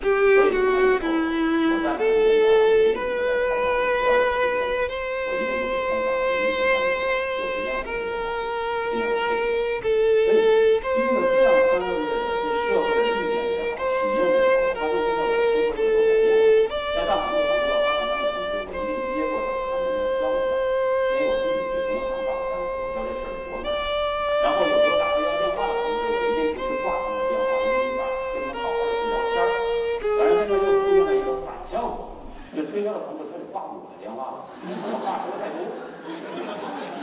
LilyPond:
\new Staff \with { instrumentName = "violin" } { \time 4/4 \tempo 4 = 61 g'8 fis'8 e'4 a'4 b'4~ | b'4 c''2. | ais'2 a'4 c''4 | ais'2 c''4 ais'4 |
a'4 d''2 c''4~ | c''1 | d''2 ais'4 c''4~ | c''4 ais'4. gis'8 g'4 | }